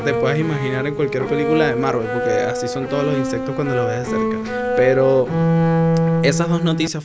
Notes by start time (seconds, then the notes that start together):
0.00 A#3
0.40 G#3
1.25 A#3
2.03 B3
2.84 C4
3.63 B3
4.06 A3
4.46 B3
5.28 E3